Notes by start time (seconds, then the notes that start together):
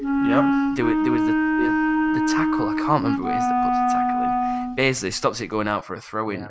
0.00 C#4
0.77 D#4
2.97 C#4
3.20 B3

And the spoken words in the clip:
Yep. There, wa- there was the, the the tackle. I can't remember who it is that puts the tackle in. Basically, stops it going out for a throw in, Yeah.